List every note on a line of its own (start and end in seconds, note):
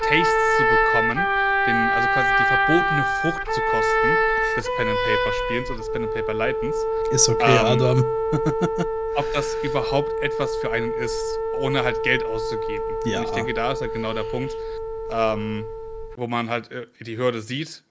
0.00 1.14 A4
1.14 3.45 G4
3.46 4.62 A4
4.64 5.77 B4
5.77 16.15 A4